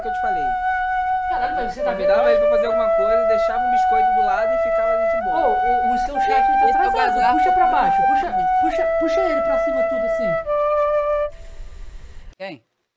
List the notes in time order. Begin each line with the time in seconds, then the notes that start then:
0.00 F#5
1.78 D5
2.63 E5
3.49 F#5
4.35 E5
5.20 F#5
6.13 G5
6.96 F#5
7.81 G5
8.29 F#5
8.70 E5
10.44 D5